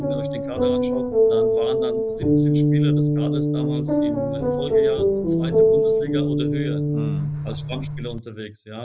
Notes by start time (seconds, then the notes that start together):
0.00 C#4
0.57 B3
1.11 A3
2.22 D3
3.88 D4
4.13 C#4
4.41 B3
4.69 A3
4.97 G3
5.23 E3
5.52 A3
6.05 D3